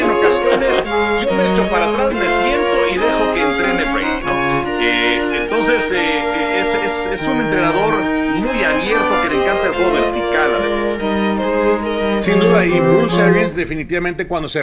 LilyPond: <<
  \new Staff \with { instrumentName = "violin" } { \time 4/4 \tempo 4 = 142 cis''4. dis''8 f''4 dis''4~ | dis''4 f''4 cis''4 dis''4 | f''4. fis''8 gis''4 ais''4~ | ais''8 gis''8 g''4 f''2~ |
f''4 g''2. | gis''4 g''8 f''8 dis''4 f''8 dis''8 | d''2 dis''4 c''4 | dis''4 cis''4 c''4 cis''8 c''8 | }
  \new Staff \with { instrumentName = "viola" } { \time 4/4 gis'4 ais'8 c''8 cis''2~ | cis''4 c''4 ais'4 gis'4~ | gis'4 cis''8 c''8 cis''4 ais'4~ | ais'1~ |
ais'1 | c''4 d''4 c''2 | ais'2. gis'4 | ais'4 gis'4 g'4 gis'4 | }
  \new Staff \with { instrumentName = "saxophone" } { \time 4/4 f'4. fis'8 gis'4 ais'4 | gis'4 f'2 dis'4 | cis'8 c'8 cis'8 dis'8 f'2~ | f'4 dis'4 d'2~ |
d'4 dis'2.~ | dis'4 d'4 g'4 f'4~ | f'2 dis'2~ | dis'4 gis8 ais8 c'4 f'4 | }
  \new Staff \with { instrumentName = "cello" } { \time 4/4 cis'8 c'8 ais4 gis4 fis4 | gis4 a4 ais4 c'4 | cis'2 cis4 d'4~ | d'4 dis'4 ais2~ |
ais4 dis2 dis'4 | c'4 b4 c'8 ais8 a4 | ais4 gis4 g4 gis4~ | gis8 g8 f4 e4 f4 | }
>>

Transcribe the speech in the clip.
En ocasiones yo me echo para atrás, me siento y dejo que entrene Brady, ¿no? Eh, entonces, eh, es, es, es, un entrenador muy abierto que le encanta el juego vertical, además. Sin duda, y Bruce Arians definitivamente cuando se